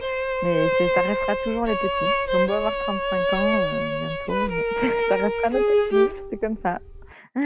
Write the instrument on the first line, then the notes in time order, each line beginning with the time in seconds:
violin
0.00 C5
1.66 C#5
2.27 C5
2.47 C#5
4.28 B4
4.48 A#4
5.52 G#4
5.90 G4